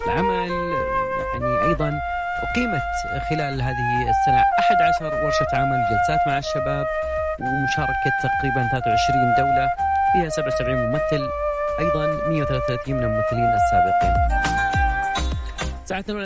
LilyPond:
\new Staff \with { instrumentName = "flute" } { \time 4/4 \tempo 4 = 126 ais'4 c''2 d''8. e''16 | f''2.~ f''8 gis''8~ | gis''8 g''4 f''4 dis''4 f''8~ | f''4. dis''2 g''8~ |
g''2~ g''8 f''4.~ | f''8 g''4 dis''2 d''8~ | d''2. dis''4 | f''2 g''2 | }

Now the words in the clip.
العمل يعني أيضا أقيمت خلال هذه السنة 11 ورشة عمل وجلسات مع الشباب ومشاركة تقريبا 23 دولة فيها 77 ممثل أيضا 133 من الممثلين السابقين. ساعتنا الأولى